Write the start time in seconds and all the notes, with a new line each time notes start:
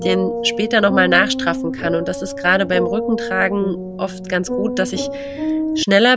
0.00 A#3
0.88 C4
1.80 C#4
2.71 A#3
3.58 F#3
4.47 B3
4.95 C#4
5.36 D#4